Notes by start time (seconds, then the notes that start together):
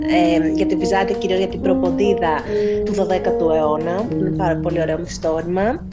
0.00 D#4
0.79 A#3
1.62 C4
2.03 A#3
2.46 G#3
3.22 A#3
4.07 D#3